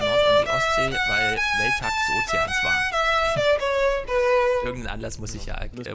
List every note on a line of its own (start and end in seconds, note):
0.00 0.45 D5
0.45 0.90 E5
0.91 1.36 F#5
1.36 1.81 G#5
1.82 2.27 A5
2.28 2.47 E5
2.47 2.91 F#5
2.91 3.36 E5
3.36 3.58 D5
3.59 4.04 C#5
4.07 4.74 B4